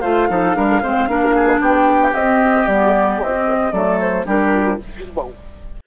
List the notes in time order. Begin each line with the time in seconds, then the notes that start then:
0.00 A3 F4 C5 F5
0.29 F3 D#4 A4
0.54 G3 D4 A#4
0.82 G#3 C4 C5
1.07 A#3 D4 A#4
1.35 G#4
1.60 B3 G4 G5
2.13 C4 D#5
2.67 G3 B3 D5
3.21 C4 D#5
3.72 F#3 A3 A4 D5
4.00 C5
4.25 G3 D4 G4 A#4